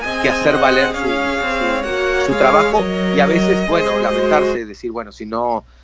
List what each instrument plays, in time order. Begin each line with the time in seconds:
0.00 cello C4, viola G#4, violin D#5 G#5
0.50 violin F#5
0.93 cello C#4, violin C#5 F5
1.41 cello C4
1.82 cello A#3, viola F#4, violin F#5
2.29 cello G#3, viola G#4, violin F5
2.73 cello F#3, viola A#4, violin D#5
3.66 cello G#3, viola G#4, violin C5
4.11 viola F#4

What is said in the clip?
hacer valer su, su, trabajo y a veces, bueno, lamentarse, decir, bueno, si no,